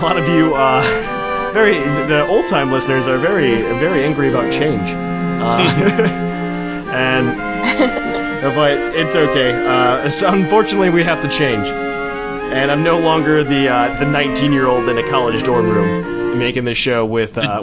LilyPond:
<<
  \new Staff \with { instrumentName = "trumpet" } { \time 4/4 \tempo 4 = 116 e''4 f''4 g''4 e''4 | a''2 g''2~ | g''8 f''2.~ f''8~ | f''4~ f''16 g''4 f''4.~ f''16~ |
f''16 g''8 f''8 dis''4 f''4 g''8.~ | g''4~ g''16 gis''4 f''4~ f''16 fis''8 | gis''4. fis''8 f''4. dis''8 | cis''4 c''8 cis''16 dis''16 c''4 ais'4 | }
  \new Staff \with { instrumentName = "viola" } { \time 4/4 c''2 d''4 c''4~ | c''4 d''4. ais'8 c''4 | ais'4 gis'2.~ | gis'4~ gis'16 g'4 c''4 ais'8.~ |
ais'4~ ais'16 c''4 ais'4.~ ais'16~ | ais'4~ ais'16 gis'2~ gis'8.~ | gis'2~ gis'8 ais'8 c''4~ | c''8 ais'4 a'16 g'16 a'4 f'4 | }
  \new Staff \with { instrumentName = "viola" } { \time 4/4 g'4 a'4 g'2 | f'2.~ f'8 d'8 | e'4 c'2.~ | c'16 d'4 dis'2 d'8.~ |
d'16 dis'8 f'8 g'4 f'4 dis'8.~ | dis'2~ dis'16 cis'4.~ cis'16 | dis'2 cis'4 c'4 | cis'8 f'8 fis'8 c'8 f'8 dis'8 d'4 | }
  \new Staff \with { instrumentName = "cello" } { \time 4/4 c'4 a4 b4 c'4 | f'8 e'8 d'8 c'8 ais8 g8 c'4 | c4 f2.~ | f4~ f16 dis4 gis4 ais8.~ |
ais16 dis'8 d'8 c'4 d'4 dis'8.~ | dis'4~ dis'16 c'4 cis'4.~ cis'16 | c'2 cis'4 a4 | ais4 dis4 f4 ais,4 | }
>>